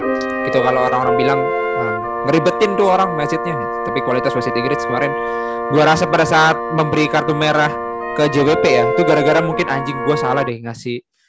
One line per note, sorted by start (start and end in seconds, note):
0.00 0.51 C4
0.00 1.00 G4
0.00 2.00 C5
0.00 1.01 D#5
0.51 1.01 A#3
1.01 2.00 A3
1.01 10.50 F4
1.01 2.01 F5
2.00 8.50 A#3
2.00 8.52 A#4
2.00 7.99 D5
7.99 8.47 D#5
8.47 9.50 A3
8.47 9.50 C5
8.47 9.47 F5
9.50 10.50 A#3
9.50 10.50 A#4
9.50 10.50 C#5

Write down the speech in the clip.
gitu kalau orang-orang bilang um, ngeribetin tuh orang message-nya. Tapi kualitas wasit Inggris kemarin gua rasa pada saat memberi kartu merah ke JWP ya, itu gara-gara mungkin anjing gua salah deh ngasih